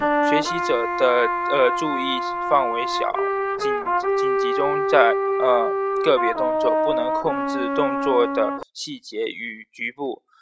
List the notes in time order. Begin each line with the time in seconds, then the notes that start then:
0.00 D4
0.45 F4
3.14 G4
3.59 G#4
3.85 F4
4.03 G4
6.15 F4
6.35 D#4
7.27 C#4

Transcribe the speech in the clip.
学习者的呃注意范围小，仅仅集中在呃个别动作，不能控制动作的细节与局部。